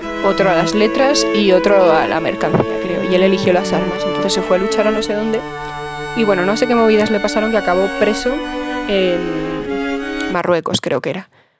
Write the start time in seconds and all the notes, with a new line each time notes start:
0.00 G#3 E4 B4 E5
0.37 E3
0.71 A3 C#5
1.08 A4
1.42 G#3 B4
2.17 A3 A4 C#5
2.88 G3
3.56 F#3 D4 D5
3.94 D3
4.29 A3 E5
4.67 C#4
5.00 D3 D4 F#5
6.81 D4
7.50 A#3 C#4 C#5
8.22 B3 D4 B4
8.92 C4 D#4 G#4
9.65 C#4 F5
9.99 D#4 F#5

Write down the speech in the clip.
otro a las letras y otro a la mercancía, creo. Y él eligió las armas. Entonces se fue a luchar a no sé dónde. Y bueno, no sé qué movidas le pasaron que acabó preso en Marruecos, creo que era.